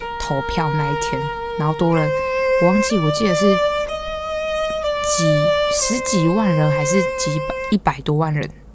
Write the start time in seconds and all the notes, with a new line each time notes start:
0.00 A#4
1.93 C5
2.89 D5
3.88 D#5
4.83 D5
5.79 C5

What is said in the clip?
投票那一天，然后多了，我忘记我记得是几十几万人还是几百一百多万人，